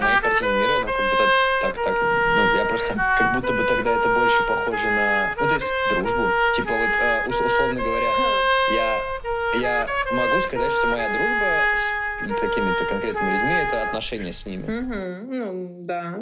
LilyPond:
\new Staff \with { instrumentName = "oboe" } { \time 4/4 \tempo 4 = 137 g'8 a'8 b'4 c''2 | ais'2~ ais'8. fis'4 b'16~ | b'8. ais'2 gis'4~ gis'16~ | gis'16 ais'8 c''4 ais'4. gis'8.~ |
gis'8. ais'4 c''2~ c''16~ | c''4 ais'4 gis'8 cis''8 c''4 | ais'4 gis'2. | ais'2 gis'2 | }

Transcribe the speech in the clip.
в моей картине мира, ну, как бы так, так, так, ну, я просто, как будто бы тогда это больше похоже на, ну, то есть, дружбу. Типа вот, э, условно говоря, я, я могу сказать, что моя дружба с какими-то конкретными людьми, это отношения с ними. Угу, ну, да.